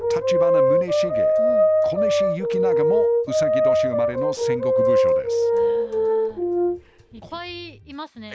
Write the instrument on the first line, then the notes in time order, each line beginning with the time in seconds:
horn
0.00 A#4
0.21 C5
0.87 D5
1.08 D#5
1.94 D5
2.39 A#4
3.27 D#5
3.91 D5
4.13 C5
4.37 A#4
4.58 C5
5.23 A#4
5.89 A4
6.36 F4